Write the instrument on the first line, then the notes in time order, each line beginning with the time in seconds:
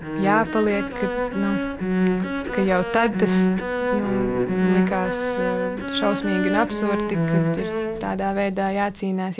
cello
0.00 D#3
0.45 D#4
0.70 C#4
0.91 B3
1.32 C#4
1.80 F#3
2.23 C#4
2.47 B3
2.67 A#3
3.13 F#3
3.59 B3
4.03 B2
4.47 F#3
4.88 B3
5.80 C#4
6.22 D4
6.68 G#3
7.13 E3
7.57 A3